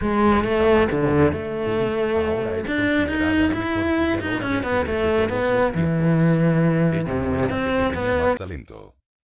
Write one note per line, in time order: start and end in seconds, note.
0.01 0.44 G#3
0.44 0.88 A3
0.91 1.32 D3
1.32 2.64 A3
2.66 3.08 D4
3.08 3.52 D#4
3.53 4.19 E4
4.20 4.42 D#4
4.42 4.63 C#4
4.63 4.85 B3
4.86 5.29 A3
5.29 5.73 B3
5.74 7.05 E3
7.05 7.49 C3
7.49 7.93 C4
7.94 8.37 B3